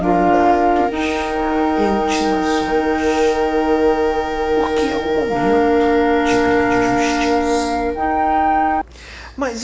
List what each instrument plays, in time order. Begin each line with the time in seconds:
0.00 bassoon D4, clarinet F4, viola A#4, flute F5
0.88 bassoon D#4, clarinet D#4, flute G5
2.64 bassoon D#3
5.28 bassoon A#3, clarinet D4, flute F5
7.94 bassoon D#4, clarinet D#4, flute G5